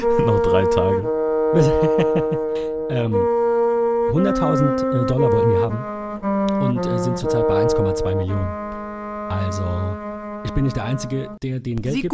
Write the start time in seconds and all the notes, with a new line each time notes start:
0.00 A#3
1.01 D#3
3.10 A#3
4.14 C4
5.15 A#3
5.67 G#3
6.21 G3
6.74 F3
7.21 D#3
8.27 G#3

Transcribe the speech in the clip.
noch drei Tage. ähm, 100.000 äh, Dollar wollten die haben und äh, sind zurzeit bei 1,2 Millionen. Also, ich bin nicht der Einzige, der den Geld Sieht gibt.